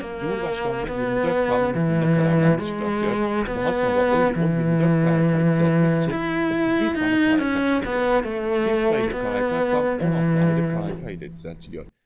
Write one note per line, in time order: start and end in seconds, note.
0.00 0.87 A#3
0.87 1.74 B3
1.74 2.58 E3
2.58 3.45 G#3
3.47 4.34 B3
4.35 6.09 E3
6.10 6.95 E4
6.95 7.38 D#4
7.38 7.81 C#4
7.85 8.23 B3
8.23 9.10 A3
9.12 9.99 B3
10.01 10.88 E3